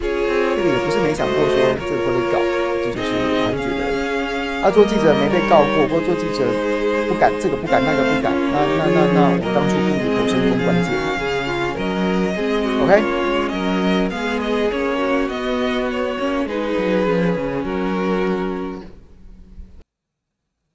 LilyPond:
<<
  \new Staff \with { instrumentName = "violin" } { \time 4/4 \tempo 4 = 102 cis''2 dis''4 cis''4~ | cis''4 dis''4 f''2 | dis''4 cis''4 c''2~ | c''4 f''4 cis''2 |
dis''2 f''2 | dis''2 cis''4 dis''4 | f''8 dis''8 cis''4 dis''4 cis''4 | b'2 ais'2 | }
  \new Staff \with { instrumentName = "violin" } { \time 4/4 gis'4 ais'4 c''4 ais'4~ | ais'4 gis'2. | ais'2 gis'2~ | gis'4 c''4 f'8 g'8 gis'4 |
ais'4 gis'4. fis'8 gis'8 f'8 | ais'4 gis'8 fis'8 f'4 ais'4 | gis'4. fis'2~ fis'8 | gis'2 fis'2 | }
  \new Staff \with { instrumentName = "viola" } { \time 4/4 f'2 fis'4 f'4~ | f'4 dis'4 cis'2 | ais4 dis'2.~ | dis'4 c'4 cis'8 dis'8 f'8 cis'8 |
ais8 dis'8 c'4 cis'2~ | cis'4 c'4 cis'2 | b4 cis'4 b4. cis'8 | dis'4 cis'2. | }
  \new Staff \with { instrumentName = "cello" } { \time 4/4 cis'8 c'8 ais4 a4 ais4~ | ais4 c'4 cis'2 | g2 gis2~ | gis4 a4 ais4 f4 |
fis4 gis8 fis8 f8 dis8 cis4 | fis4 gis4 ais8 gis8 fis4 | gis4 ais4 b4. ais8 | gis8 fis8 f8 cis8 fis2 | }
>>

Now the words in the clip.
这个也不是没想过说这个会被告，可是就是我还是觉得，啊，做记者没被告过，或做记者不敢这个不敢那个不敢，那那那那我当初不如投身公关界好，对，OK。